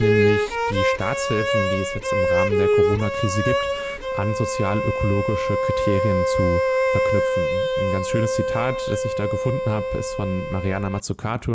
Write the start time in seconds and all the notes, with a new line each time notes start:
0.00 G#4
0.50 A#4
0.72 C5
1.00 C#5
2.02 C5
2.50 G#4
2.99 C#5
4.01 C5